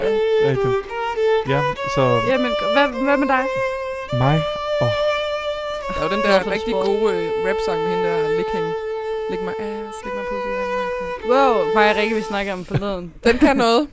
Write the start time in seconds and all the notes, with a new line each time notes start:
0.00 A4
0.54 G4
0.89 A#4
1.16 A4
1.46 B4
1.76 C#5
2.33 D5
2.92 C5
4.08 D5
5.81 C#5
6.41 A4
10.02 B4
11.21 A4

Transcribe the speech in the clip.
Ja. Det rigtigt. Ja, så Jamen, hvad, hvad med dig? mig. Der er jo den der rigtig sport. gode uh, rap-sang med hende der, Licking. Lick my ass, lick my pussy and my crack. Wow, mig og Rikke, vi snakker om forleden. Den kan noget.